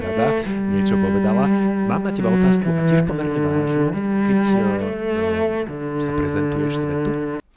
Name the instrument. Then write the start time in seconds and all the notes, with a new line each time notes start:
cello
0.00 A3
0.45 G3
2.18 F#3
2.64 E3
3.08 D3
3.93 G3
4.79 A3
5.67 D3